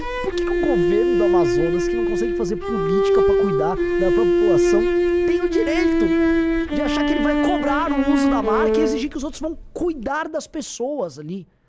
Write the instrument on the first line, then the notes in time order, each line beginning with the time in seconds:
viola
0.00 B4
0.30 F4
2.61 G4
3.76 F4
5.51 E4
6.69 D4
7.87 C#4
8.43 A3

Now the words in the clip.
por que, que o governo do Amazonas, que não consegue fazer política para cuidar da própria população, tem o direito de achar que ele vai cobrar o uso da marca e exigir que os outros vão cuidar das pessoas ali?